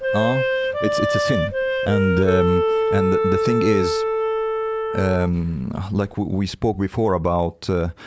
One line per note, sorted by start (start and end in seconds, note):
0.00 0.73 C5
0.73 1.50 D5
1.51 1.87 C5
1.87 2.24 A#4
2.24 5.32 A4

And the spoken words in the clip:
Uh, it's it's a sin, and um, and the, the thing is, um, like we spoke before about, uh,